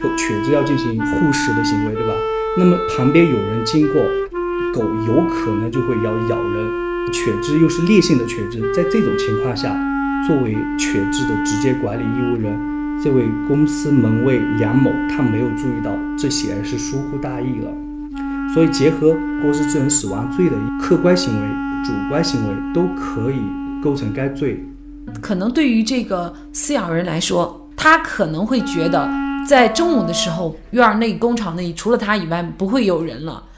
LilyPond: \new Staff \with { instrumentName = "clarinet" } { \time 4/4 \tempo 4 = 63 e'4 d'4 a'2 | g'8 f'8 e'4 f'2~ | f'4 g'4 cis'4 d'4~ | d'8 cis'8 d'2.~ |
d'2. cis'4 | d'4 cis'2.~ | cis'2 d'2~ | d'2 cis'4 a4 | }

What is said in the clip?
犬只要进行护食的行为，对吧？那么旁边有人经过，狗有可能就会要咬人。犬只又是烈性的犬只，在这种情况下，作为犬只的直接管理义务人，这位公司门卫梁某，他没有注意到，这显然是疏忽大意了。所以，结合过失致人死亡罪的客观行为、主观行为，都可以构成该罪。可能对于这个饲养人来说，他可能会觉得，在中午的时候，院内工厂内除了他以外，不会有人了。